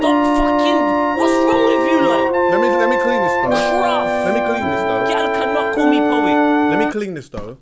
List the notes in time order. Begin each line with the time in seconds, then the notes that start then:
0.00 D4 F4 D5 A#5
1.15 E4 G4 C5
2.29 F4 A5
3.44 B3 D5 G5
4.60 C#4 E4 A4
5.74 D4 F#5